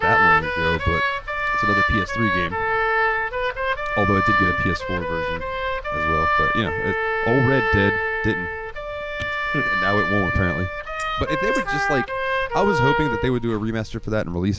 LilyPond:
\new Staff \with { instrumentName = "oboe" } { \time 4/4 \tempo 4 = 144 a'4 b'4 cis''4 d''4~ | d''4 cis''4 a'2 | b'8 c''8 d''2~ d''8 c''8 | b'4 c''4 d''2 |
a'1~ | a'4 d''2.~ | d''2 dis''4 c''4 | g'4 c''4 ais'2 | }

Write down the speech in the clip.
that long ago, but it's another PS3 game. Although it did get a PS4 version as well, but you know, it, old Red Dead didn't, and now it won't apparently. But if they would just like, I was hoping that they would do a remaster for that and release